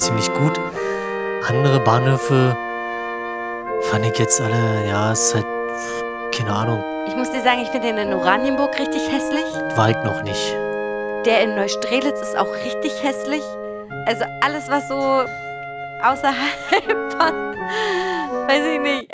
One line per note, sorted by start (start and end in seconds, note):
0.00 0.72 F3
0.00 0.73 C4
0.00 0.73 A4
0.00 0.73 F5
0.73 1.47 G3
0.73 1.46 G4
0.73 1.45 A#4
0.73 2.17 D#5
1.45 2.20 A3
1.45 6.58 F4
1.45 2.18 C5
2.17 3.66 A#3
2.17 3.66 A#4
2.17 3.63 D5
3.65 5.12 A3
3.65 5.12 C5
3.65 5.11 C5
5.11 6.58 A#3
5.11 8.03 A#4
5.11 6.59 D5
6.58 7.29 D#4
6.58 11.70 D#4
6.58 8.05 G5
7.29 8.02 C#4
8.03 8.42 C4
8.03 8.75 C5
8.03 9.52 G#5
8.43 8.78 C#4
8.75 9.50 D#4
8.75 9.12 A#4
9.14 9.50 C5
9.50 10.23 D#3
9.50 10.23 C#5
9.50 10.26 G5
10.25 13.89 G#3
10.25 13.88 C5
10.25 11.69 G#5
11.69 16.82 G#4
11.69 13.89 D#5
13.88 16.09 C#3
13.88 18.26 C#5
13.88 16.82 F5
16.10 16.83 C#4
16.83 17.20 A3
16.83 17.56 C#4
16.83 17.54 F#5
17.21 17.58 G#3
17.54 18.29 F#3
17.54 19.01 F#4
17.54 18.28 A5
18.26 19.01 B3
18.26 18.99 B4
18.32 19.01 D5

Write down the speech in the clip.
ziemlich gut. Mhm. Andere Bahnhöfe fand ich jetzt alle, ja, ist halt, keine Ahnung, Ich muss dir sagen, ich finde den in Oranienburg richtig hässlich. war ich noch nicht. Der in Neustrelitz ist auch richtig hässlich. Also alles, was so außerhalb von, weiß ich nicht.